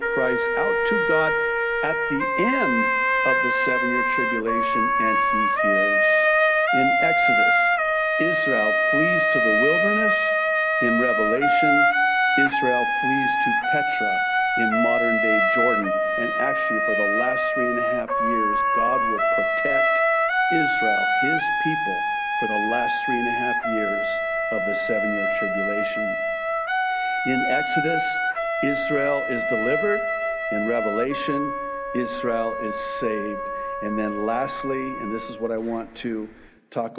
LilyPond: \new Staff \with { instrumentName = "trumpet" } { \time 4/4 \tempo 4 = 54 ais'2 c''2 | cis''4 dis''4 f''4 dis''4~ | dis''2~ dis''16 f''8 fis''8 gis''8.~ | gis''16 fis''4 e''4 dis''4.~ dis''16~ |
dis''16 cis''4 e''4 fis''4 gis''8.~ | gis''4~ gis''16 e''2~ e''8. | fis''4. e''2~ e''8 | cis''1 | }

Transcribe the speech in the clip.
cries out to God at the end of the seven year tribulation and he hears. In Exodus, Israel flees to the wilderness in Revelation, Israel flees to Petra in modern day Jordan. And actually, for the last three and a half years, God will protect Israel, his people, for the last three and a half years of the seven year tribulation. In Exodus, Israel is delivered. In Revelation, Israel is saved. And then lastly, and this is what I want to talk